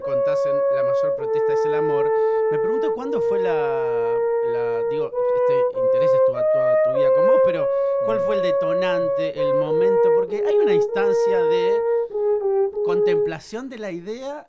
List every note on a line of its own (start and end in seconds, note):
0.00 1.18 C#5
1.18 3.00 A4
3.01 5.12 A#4
5.12 5.72 B4
5.74 6.34 C5
6.34 6.94 D#5
6.94 7.52 C5
7.52 9.34 C#5
9.36 9.66 C5
9.66 10.27 A#4
10.28 10.88 G#4
10.88 12.09 A#4
12.10 12.40 G#4
12.40 12.70 G4
12.72 13.33 G#4